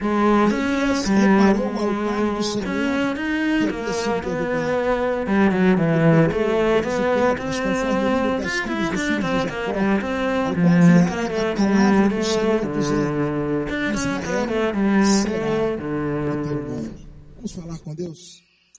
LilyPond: \new Staff \with { instrumentName = "cello" } { \time 4/4 \tempo 4 = 114 gis4 cis'4 g4 gis4~ | gis4 cis'4 dis'4 ais4 | b2 g8 fis8 e4 | a4 b4 c'2 |
f'8 e'8 d'8 c'8 ais8 g8 c'4 | f4 ais8 a8 g4 a4 | d2 d'8 cis'8 b8 a8 | g4 a4 d2 | }